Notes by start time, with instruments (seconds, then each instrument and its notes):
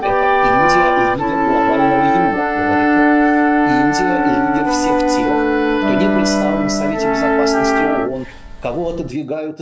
0.00 bassoon B3, clarinet G4, oboe D5, flute G5
0.58 clarinet F4
1.18 bassoon C#4, clarinet E4, oboe A4, flute A5
1.77 flute G5
2.31 bassoon D4, clarinet D4, flute F#5
4.07 bassoon C#4
4.64 bassoon B3, oboe B4
5.23 bassoon A3
5.80 bassoon G3, flute E5
6.92 bassoon A3, clarinet C#4, oboe A4
7.52 oboe G4